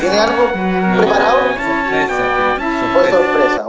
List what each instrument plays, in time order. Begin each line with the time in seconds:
0.00 cello A#3, saxophone C#4, oboe C#5, trumpet F#5
0.53 cello F#3, saxophone F#4, oboe B4
0.82 oboe A#4
1.04 cello B3, oboe D#5, trumpet G#5
1.54 cello C#4, saxophone E4, oboe C#5, trumpet A5
1.84 saxophone F#4
2.08 cello B3, oboe D5, trumpet G5
2.56 cello C#4, saxophone E4, oboe E5, trumpet A5
3.10 cello D4, saxophone F#4, oboe D5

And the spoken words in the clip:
¿Tiene algo no, preparado? No, sorpresa, Philip, ¿O es sorpresa. sorpresa?